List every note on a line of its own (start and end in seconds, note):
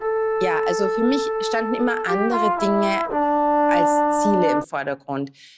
0.00 2.07 A4
2.07 2.32 G4
2.32 2.58 F4
2.58 3.09 E4
3.10 4.64 D4